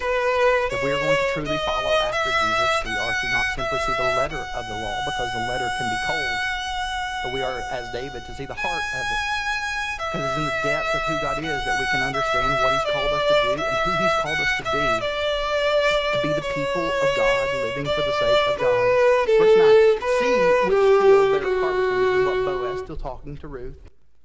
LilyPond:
\new Staff \with { instrumentName = "violin" } { \time 4/4 \tempo 4 = 84 b'4 cis''4 dis''4 e''4 | fis''4 e''4 fis''2~ | fis''1 | gis''2 e''2 |
fis''4 e''4 d''4 e''4 | fis''8 e''8 d''2 cis''4~ | cis''4 d''4 b'4 a'4 | b'4 g'4 fis'2 | }